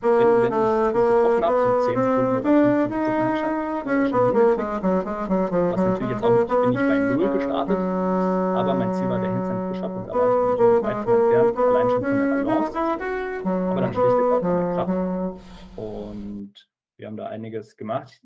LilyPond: \new Staff \with { instrumentName = "bassoon" } { \time 4/4 \tempo 4 = 125 ais4 a4 ais4 b4 | c'4 d'4 dis'2 | cis'8 b8 ais8 gis8 fis8 gis8 fis8 f8 | fis8 gis8 ais8 b8 cis'4 cis4 |
fis1~ | fis4 b4 ais8 gis8 ais4 | b4 cis'4 dis'8 e'8 fis'4 | fis4 b4 f4 fis4 | }